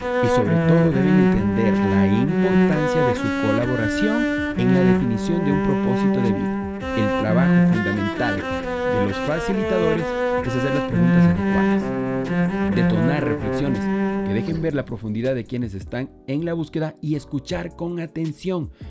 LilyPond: \new Staff \with { instrumentName = "cello" } { \time 4/4 \tempo 4 = 132 b4 e4 fis4 g4~ | g4 fis4 b4 cis'4 | d'2 fis4 g4~ | g2. c'4 |
f4 f'8 e'8 d'8 c'8 b4 | c'8 ais8 a4 b4 c'4 | f4 g4 c4 f8 g8 | f8 e8 d8 c8 g2 | }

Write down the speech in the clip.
y sobre todo deben entender la importancia de su colaboración en la definición de un propósito de vida. El trabajo fundamental de los facilitadores es hacer las preguntas adecuadas, detonar reflexiones que dejen ver la profundidad de quienes están en la búsqueda y escuchar con atención